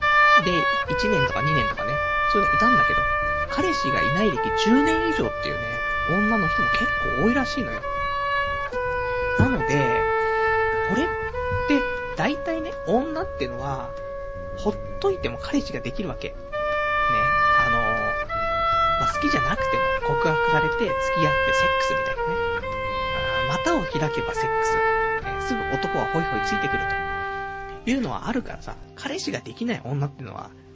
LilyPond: \new Staff \with { instrumentName = "oboe" } { \time 4/4 \tempo 4 = 69 d''8 cis''8 b'8 cis''8 d''2 | cis''4 a'4 d''2~ | d''4 cis''4 b'4 a'4~ | a'4 b'4 cis''2~ |
cis''2. d''4~ | d''4 e''4 d''8 c''8 ais'4 | c''4. ais'8 c''4. ais'8 | a'4 g'2. | }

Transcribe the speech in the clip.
で、1年とか2年とかね、そういうのいたんだけど、彼氏がいない歴10年以上っていうね、女の人も結構多いらしいのよ。なので、これって、大体ね、女ってのは、ほっといても彼氏ができるわけ。ね、あのまあ、好きじゃなくても告白されて付き合ってセックスみたいなね。あ股を開けばセックス。えすぐ男はホイホイついてくると。いうのはあるからさ、彼氏ができない女ってのは、